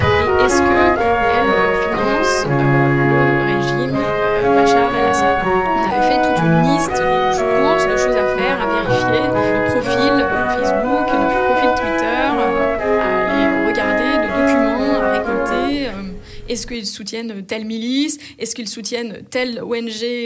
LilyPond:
<<
  \new Staff \with { instrumentName = "flute" } { \time 4/4 \tempo 4 = 122 dis''4 cis''8 dis''8 f''4 dis''4~ | dis''4 cis''2. | dis''4 f''4 fis''4 ais''4 | fis''4 gis''4 fis''4 e''4 |
dis''4 cis''4 b'2 | cis''4 dis''8 e''8 fis''2 | gis''4 fis''8 e''8 dis''4 e''8 gis'8 | dis''4 e''4 dis''4 cis''4 | }
  \new Staff \with { instrumentName = "oboe" } { \time 4/4 b'8 ais'8 gis'4 cis''2 | c''4 gis'2. | c''4 cis''2. | b'4. cis''8 dis''4 cis''4~ |
cis''8 b'4 ais'8 fis'4 gis'4 | fis'2 b'2~ | b'4 cis''4 gis'2~ | gis'2~ gis'8 fis'8 f'4 | }
  \new Staff \with { instrumentName = "horn" } { \time 4/4 gis'8 fis'8 f'4 ais'2 | gis'8 fis'8 f'2. | gis'2 cis'4 fis'8 e'8 | dis'4 e'4 fis'2~ |
fis'4. e'8 dis'2 | cis'4 b8 cis'8 dis'8 e'8 fis'8 dis'8 | e'8 dis'8 cis'4 gis'8 fis'8 e'4 | dis'4 cis'4 c'4 cis'8 f'8 | }
  \new Staff \with { instrumentName = "double bass" } { \time 4/4 gis4 cis'8 c'8 ais8 gis8 fis4 | gis4 cis2. | gis4 cis'4 ais8 gis8 fis4 | b4 e4 b4 ais4 |
b4 fis4 b,4 gis4 | ais4 b4. cis'8 dis'8 b8 | e'4 ais4 c'4 cis'4 | c'4 cis'4 gis4 ais8 gis8 | }
>>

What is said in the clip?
et est-ce que elle finance euh, le régime euh, Bachar el-Assad? On avait fait toute une liste de courses, de choses à faire, à vérifier, de profils euh, Facebook, de profils Twitter, euh, à aller regarder, de documents à récolter. Euh, est-ce qu'ils soutiennent telle milice Est-ce qu'ils soutiennent telle ONG